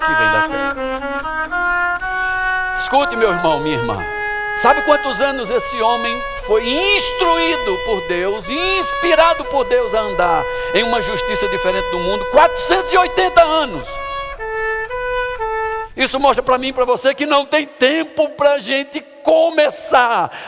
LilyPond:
\new Staff \with { instrumentName = "oboe" } { \time 4/4 \tempo 4 = 121 dis'4 cis'8 c'8 cis'8 dis'8 f'4 | fis'2 f'4 ais'4 | gis'2. cis''4~ | cis''4 b'2.~ |
b'4 cis''2 b'4~ | b'1~ | b'1 | cis''4 a'4 b'4 a'4 | }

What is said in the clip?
que vem da fé. Escute, meu irmão, minha irmã. Sabe quantos anos esse homem foi instruído por Deus, inspirado por Deus a andar em uma justiça diferente do mundo? 480 anos. Isso mostra para mim e para você que não tem tempo para a gente começar